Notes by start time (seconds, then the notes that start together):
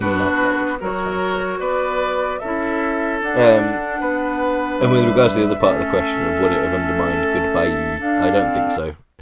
0.00 B3 D4 F#4 B4
0.80 F#3 F#4 A#4 C#5
1.59 B3 B4 D5
2.38 C#4 E4 A4 E5
3.21 D4 F#5
4.00 B3 B4
4.78 G3 E5
5.59 A3 C#4 A4
7.98 D4 F5
8.39 C4